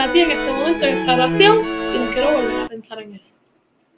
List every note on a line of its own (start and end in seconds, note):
0.00 0.24 B3
0.00 0.54 D#4
0.00 0.78 B4
0.00 0.50 F#5
0.24 0.51 A3
0.50 0.79 G#3
0.50 2.15 E4
0.50 1.59 G#5
0.78 1.05 F#3
0.78 1.05 A4
1.05 1.59 E3
1.05 1.33 B4
1.33 1.60 G#4
1.60 2.13 A3
1.60 2.17 C#5
1.60 2.67 F#5
2.13 2.67 B3
2.13 2.67 D#4
2.13 2.40 B4
2.40 2.67 F#4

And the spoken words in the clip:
a ti en este momento, en esta oración, y no quiero volver a pensar en eso.